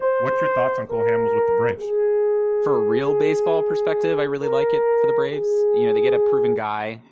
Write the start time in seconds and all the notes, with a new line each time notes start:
0.00 C5
0.89 A#4
1.78 G#4
4.40 A#4
5.31 G#4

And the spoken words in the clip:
What's your thoughts on Cole Hamels with the Braves? For a real baseball perspective, I really like it for the Braves. You know, they get a proven guy.